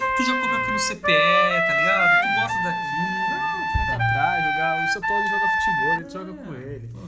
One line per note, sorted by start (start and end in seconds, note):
0.00 0.97 C5
1.02 1.50 D5
1.50 1.99 E5
1.99 2.22 F5
2.22 2.47 G5
2.48 3.98 A5
3.99 4.99 G5
5.02 5.99 A5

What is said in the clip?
Tu já comeu aqui no CPE, tá ligado? tu gosta daqui, volta, Vai pra cara. praia, jogar. O São Paulo ele joga futebol, ele joga com ele.